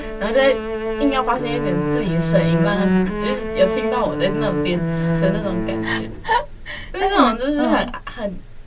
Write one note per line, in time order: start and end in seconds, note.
0.00 1.35 A3
1.37 2.05 D3
2.06 2.72 E3
2.72 3.06 F#3
3.08 3.37 G#3
3.37 4.04 A3
4.04 4.72 D3
4.76 5.41 E3
5.41 6.09 A2